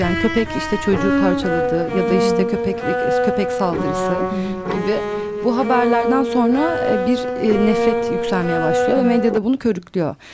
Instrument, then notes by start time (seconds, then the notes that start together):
double bass
0.02 E4
0.46 D#4
0.96 C#4
1.42 B3
1.88 A#3
2.80 B3
3.76 F#3
4.71 G#3
5.62 A#3
6.55 B3
7.52 A#3
8.42 B3